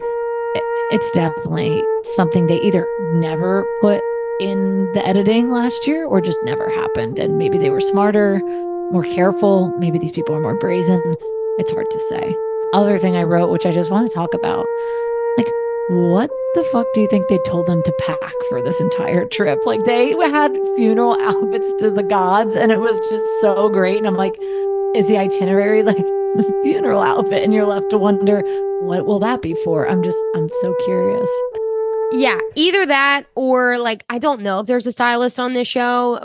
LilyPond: \new Staff \with { instrumentName = "horn" } { \time 4/4 \tempo 4 = 59 ais'4. a'8 ais'2~ | ais'2 a'4 g'4 | f'2 ais'4 a'4~ | a'2 ais'2 |
c''2 b'4 a'4 | g'2 a'2 | g'1~ | g'4 a'4 b'4 a'4 | }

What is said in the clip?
it's definitely something they either never put in the editing last year or just never happened. And maybe they were smarter, more careful. Maybe these people are more brazen. It's hard to say. Other thing I wrote, which I just want to talk about, like, what the fuck do you think they told them to pack for this entire trip? Like, they had funeral outfits to the gods, and it was just so great. And I'm like, is the itinerary like funeral outfit? And you're left to wonder, what will that be for? I'm just, I'm so curious. Yeah, either that or like I don't know if there's a stylist on this show,